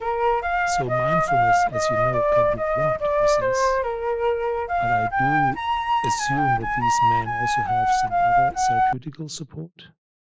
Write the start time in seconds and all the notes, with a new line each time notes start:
0.00 A#4
0.42 F5
0.87 D#5
1.27 F5
1.71 D#5
2.13 D5
2.56 D#5
2.99 D5
3.41 C5
3.83 A#4
4.68 F5
5.10 G5
5.55 A#5
6.19 G#5
6.38 G5
6.62 G#5
6.80 A#5
7.25 G#5
7.66 F#5
8.09 F5
8.53 F#5